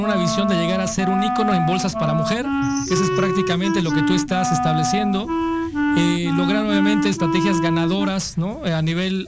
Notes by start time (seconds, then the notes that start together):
0.00 A3
0.96 B3
1.90 A3
2.39 C#4
2.86 F#4
3.58 E4
3.84 D4
4.26 B3
5.24 E4
5.70 D4
6.21 C#4
6.66 D4
7.15 E4
7.95 D4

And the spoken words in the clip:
una visión de llegar a ser un ícono en bolsas para mujer, que eso es prácticamente lo que tú estás estableciendo. Eh, lograr obviamente estrategias ganadoras, ¿no? A nivel,